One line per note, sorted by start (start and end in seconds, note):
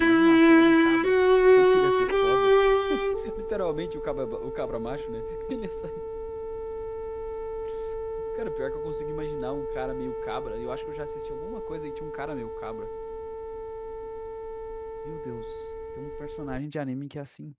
0.00 1.03 E4
1.03 2.09 F#4
2.10 3.13 G4
3.13 16.55 A4